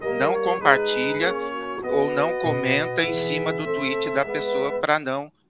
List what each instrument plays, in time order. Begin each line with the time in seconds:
0.00 tuba G3, trombone A#3, horn A#4, trumpet D#5
0.33 trumpet C#5
0.59 tuba G#3, trombone D#4, horn G#4, trumpet B4
1.19 tuba A#3, trombone C#4, trumpet C#5
1.52 horn F#4
1.82 tuba B3, trombone B3, trumpet D#5
2.44 tuba B2
3.01 tuba E3, horn G#4, trumpet E5
3.63 tuba A3, trombone C4, horn A4
4.23 tuba G#3, trombone B3, horn B4